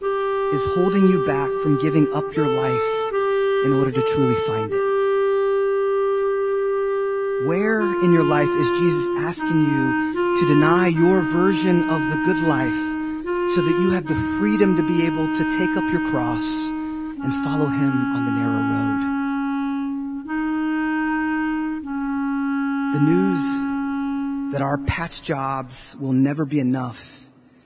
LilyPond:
\new Staff \with { instrumentName = "clarinet" } { \time 4/4 \tempo 4 = 77 g'2. a'4 | g'4 a'4 g'2~ | g'2 f'2 | dis'4 f'4 dis'2~ |
dis'4 f'4 dis'2~ | dis'2 cis'2~ | cis'2 dis'2 | cis'1 | }